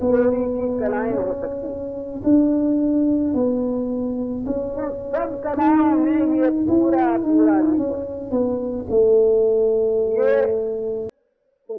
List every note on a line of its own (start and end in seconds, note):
0.00 1.10 B3
1.10 2.21 C#4
2.23 3.34 D4
3.34 4.45 B3
4.45 5.56 C#4
5.56 6.67 D#4
6.67 7.23 E4
7.23 7.77 D#4
7.77 8.30 C#4
8.30 8.86 B3
8.89 11.10 A3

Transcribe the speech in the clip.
चोरी की कलाएँ हो सकती हैं, उन सब कलाओं में ये पूरा पूरा निपुण है। ये तो